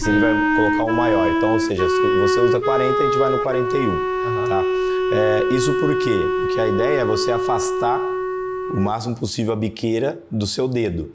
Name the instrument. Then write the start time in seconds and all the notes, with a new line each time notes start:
clarinet
0.01 D#4
0.84 E4
1.76 F#4
2.59 G#4
3.48 F#4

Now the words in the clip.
sempre vai colocar um maior. Então, ou seja, se você usa 40, a gente vai no 41. Aham. Tá? É, isso por quê? Porque a ideia é você afastar o máximo possível a biqueira do seu dedo.